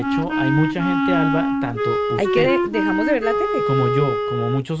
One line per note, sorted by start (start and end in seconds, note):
0.00 0.24 C#4
0.26 0.75 D#4
0.75 1.72 C#4
1.73 2.21 G#4
2.21 2.44 F#4
2.44 2.69 F4
2.70 3.18 D#4
3.18 4.62 G#4